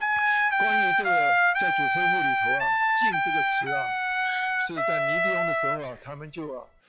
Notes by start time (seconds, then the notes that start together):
0.00 G#5
0.51 G5
1.04 F5
1.54 G5
2.60 A5
3.12 G5
3.65 F#5
4.76 E5